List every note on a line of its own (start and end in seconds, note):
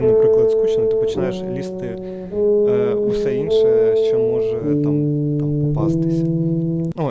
0.00 1.14 A3
1.15 2.30 F#3
2.31 3.46 G#3
3.46 4.61 A3
4.61 5.76 D3
5.77 6.92 E3